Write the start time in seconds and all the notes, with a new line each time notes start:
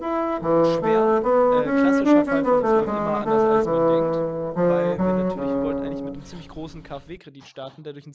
0.00 E4
0.41 E3
0.81 A3
1.22 B3
1.65 C#4
2.04 D4
2.26 C#4
2.43 B3
2.61 A3
2.86 G#3
3.24 A3
3.63 E3
4.55 F3
4.97 F#3
5.34 C#3